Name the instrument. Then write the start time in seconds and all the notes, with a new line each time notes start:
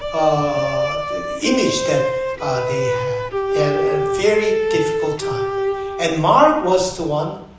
violin
0.00 D5
1.43 C5
2.39 B4
3.31 G4
4.24 A4
5.19 G4